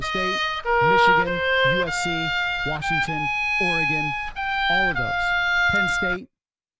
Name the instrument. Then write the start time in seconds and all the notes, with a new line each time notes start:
oboe
0.01 D#5
0.64 A#4
1.25 C5
1.86 F5
2.81 G5
3.06 G#5
4.35 G5
4.95 F5